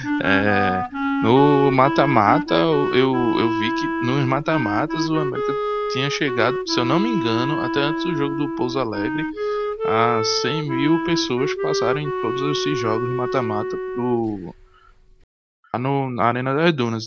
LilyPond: \new Staff \with { instrumentName = "clarinet" } { \time 4/4 \tempo 4 = 135 d'8 cis'8 b4 cis'4 fis'4 | e'4 d'8 e'8 fis'4 e'4~ | e'2 dis'4 e'8 fis'8 | gis'2 fis'4 e'4~ |
e'1 | dis'4 gis'4 a'2 | e'4. fis'8 g'4 fis'4~ | fis'1 | }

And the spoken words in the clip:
é, no mata-mata, eu, eu vi que nos mata-matas o América tinha chegado, se eu não me engano, até antes do jogo do Pouso Alegre, a 100 mil pessoas passaram em todos esses jogos de mata-mata do no, na Arena das Dunas.